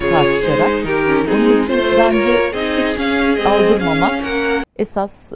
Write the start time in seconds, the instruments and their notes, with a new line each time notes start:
0.00 cello C#3, viola F4, violin G#4 C#5
0.41 cello G#3, viola D#4, violin C5
0.84 cello D#3, violin G4 A#4
1.05 viola C#4
1.25 viola C4, violin D#4 G#4
1.31 cello G#3
1.67 cello A3, viola F4, violin C5
2.09 cello A#3, violin A#4 C#5
2.51 cello C4, viola D#4, violin G#4 D#5
2.95 viola C#4, cello C#4, violin F5
3.35 viola G#3, cello C4, violin D#5
3.79 cello C#4, viola C#4, violin F5
4.23 cello A#3, violin A#4 F#5